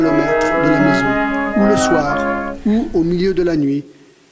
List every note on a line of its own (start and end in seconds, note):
0.00 0.25 C#3
0.00 0.26 E4
0.00 1.78 G#4
0.00 1.02 E5
0.25 0.50 D#3
0.25 0.53 D#4
0.50 0.75 E3
0.50 1.55 C#4
0.77 1.03 F#3
1.03 1.54 G#3
1.03 1.29 D#5
1.29 1.51 C#5
1.51 2.05 G#2
1.51 2.04 C4
1.51 2.01 D#5
1.78 2.03 F#4
2.03 2.56 C#3
2.03 2.55 G#3
2.03 2.54 F4
2.03 2.57 C#5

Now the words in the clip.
le maître de la maison, ou le soir, ou au milieu de la nuit,